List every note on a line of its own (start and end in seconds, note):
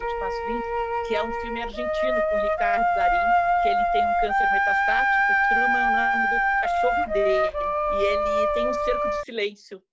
0.00 1.71 A#4
1.73 2.56 D#5
2.56 4.27 F5
4.27 6.63 G5
6.63 7.06 F5
7.07 7.50 D#5
7.52 9.23 D5